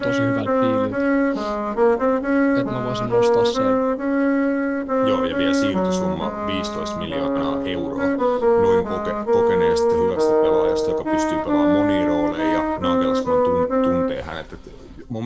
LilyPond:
\new Staff \with { instrumentName = "bassoon" } { \time 4/4 \tempo 4 = 136 cis'4 c'4 cis'4 gis4 | ais8 c'8 cis'4 gis4 ais4 | c'4 cis'2 c'4 | cis'4 fis4 gis2 |
cis2 cis'8 b8 ais4 | gis4 ais2 dis4~ | dis4 dis'4 d'2 | dis'4 c'4 b4 c'4 | }